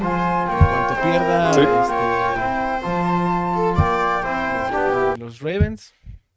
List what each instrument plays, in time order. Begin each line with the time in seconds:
0.00 double bass F3, trombone F4, viola C5, flute G#5
0.46 double bass A#3, viola C#5, flute G5
0.95 double bass C4, trombone E4, viola C5
1.19 viola A#4
1.41 double bass C#4, trombone F4, viola G#4, flute F5
1.66 double bass C4
1.86 double bass A#3, viola C#5, flute G5
2.35 double bass C4, trombone E4, viola C5
2.81 double bass F3, trombone F4, flute A5
3.54 viola A4
3.75 double bass A#3, viola D5, flute G5
4.23 double bass C4, trombone E4, viola C5
4.70 double bass B3, trombone D4, viola G4
4.92 trombone E4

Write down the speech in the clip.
En cuanto pierda Sí. este los, eh, los Ravens,